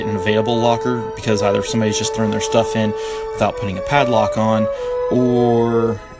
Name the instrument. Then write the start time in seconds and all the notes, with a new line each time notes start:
horn
0.00 A4
1.26 B4
1.65 A4
3.51 B4
3.72 C#5
3.93 D5
4.34 C#5
4.76 B4
5.18 A#4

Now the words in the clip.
an available locker because either somebody's just thrown their stuff in without putting a padlock on or